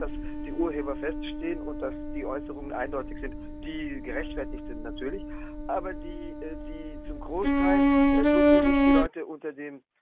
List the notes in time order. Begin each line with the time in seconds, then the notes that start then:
0.00 D4
7.43 C#4
8.24 D4
8.63 C#4